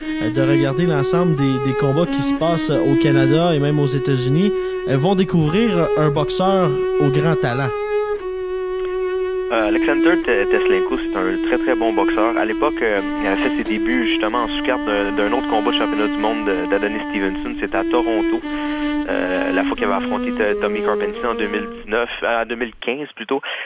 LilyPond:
\new Staff \with { instrumentName = "viola" } { \time 4/4 \tempo 4 = 88 dis'8 e'8 fis'4 gis'4 cis'8 dis'8 | e'4 fis'2. | gis'4 fis'2 gis'4 | fis'2 e'4 fis'4 |
e'2. d'4 | e'4 d'2.~ | d'2 e'4 d'4 | cis'4 b4 gis4 ais4 | }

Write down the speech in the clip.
de regarder l'ensemble des, des, combats qui se passent au Canada et même aux États-Unis, vont découvrir un boxeur au grand talent. Euh, Alexander Teslenko, c'est un très très bon boxeur. À l'époque, euh, il a fait ses débuts justement en sous-carte d'un autre combat de championnat du monde d'Adonis Stevenson. C'était à Toronto. Euh, la fois qu'il avait affronté Tommy Carpentier en 2019, en 2015 plutôt,